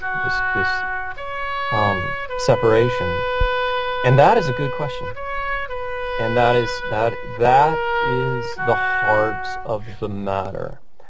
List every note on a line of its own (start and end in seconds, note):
0.00 1.14 F#4
1.17 2.29 C#5
2.29 5.14 B4
5.15 5.68 C#5
5.68 7.40 B4
7.42 8.56 A#4
8.56 9.70 F#4